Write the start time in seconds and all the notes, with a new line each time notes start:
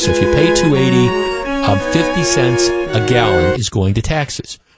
0.00 G#3 F4 B4 G#5
0.70 F#3 F#4 C#5 A#5
1.09 G#3
1.27 A#3
1.44 C#4 G#5
1.78 B3 D#4
2.15 A#3 F4
2.85 D#3 F#4 F#5
3.23 C5